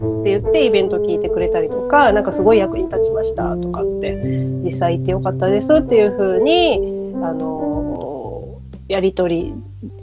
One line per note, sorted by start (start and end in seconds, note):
0.00 0.41 A2
0.44 0.84 A3
0.84 1.26 G#3
1.26 1.68 A3
1.69 2.08 B3
2.08 2.29 C4
2.31 2.48 D4
2.48 2.90 E4
2.93 3.35 A3
3.37 3.77 F3
3.77 4.19 G3
4.21 5.44 C3
5.44 5.86 C4
5.88 6.30 B3
6.31 6.72 A3
6.72 7.13 G3
7.13 7.55 C4
7.58 7.95 D4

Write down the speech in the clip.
て言ってイベント聞いてくれたりとか、なんかすごい役に立ちましたとかって、実際行ってよかったですっていうふうに、あの、やりとり